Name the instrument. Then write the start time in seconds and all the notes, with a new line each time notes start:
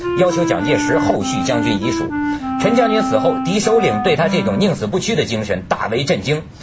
clarinet
0.00 F4
0.27 E4
0.56 D4
1.18 C4
1.48 D4
1.79 E4
2.08 D4
2.39 C4
3.59 B3
4.17 G3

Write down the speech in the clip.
要求蒋介石后续将军遗属。陈将军死后，敌首领对他这种宁死不屈的精神大为震惊，